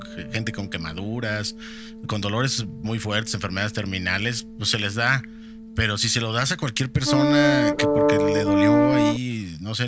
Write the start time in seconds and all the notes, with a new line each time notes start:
0.00 A3
7.04 D4
7.76 D3
8.44 D4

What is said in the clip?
gente con quemaduras, con dolores muy fuertes, enfermedades terminales, pues se les da. Pero si se lo das a cualquier persona que porque le dolió ahí, no sé,